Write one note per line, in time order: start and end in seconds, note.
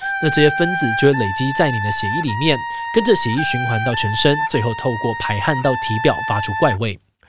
0.00 1.12 G5
1.12 2.25 A5
2.27 3.37 A#5
3.37 3.92 G5
3.92 4.49 A5
4.51 5.62 A#5
5.62 6.76 A5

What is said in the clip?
那这些分子就会累积在你的血液里面，跟着血液循环到全身，最后透过排汗到体表，发出怪味。